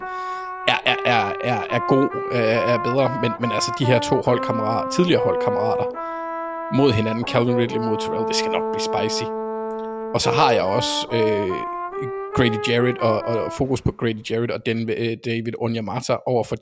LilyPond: \new Staff \with { instrumentName = "trombone" } { \time 4/4 \tempo 4 = 141 fis'2 g'2 | f'4 g'4 f'4 e'4 | f'4 d'4 c'2 | b2 e'2~ |
e'4 cis'8 b8 a2~ | a1 | ais4 d'4 dis'4 f'4 | g'4 gis'4 g'8 f'8 e'4 | }